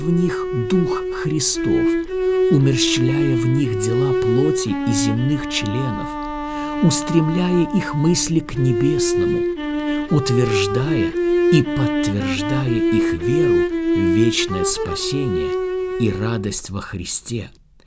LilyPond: \new Staff \with { instrumentName = "viola" } { \time 4/4 \tempo 4 = 116 fis'2. e'4 | fis'4 e'2 fis'4~ | fis'4 cis'4 d'2~ | d'1~ |
d'8 f'2 d'4 g'8~ | g'4 e'8 f'4 d'4 c'8 | d'8 e'4 f'4 e'4~ e'16 f'16 | g'8 a'16 g'16 fis'2. | }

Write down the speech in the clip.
в них Дух Христов, умерщвляя в них дела плоти и земных членов, устремляя их мысли к небесному, утверждая и подтверждая их веру в вечное спасение и радость во Христе–